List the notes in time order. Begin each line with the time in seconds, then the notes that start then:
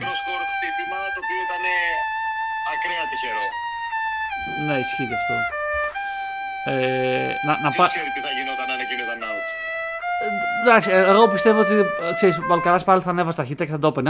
0.02 G5
1.21 A5
3.51 A#5
3.91 A5
4.30 G5
5.10 F5
5.50 D5
5.93 G5
9.20 E5
10.00 F5
10.81 E5
11.20 D5
12.00 E5
12.41 C5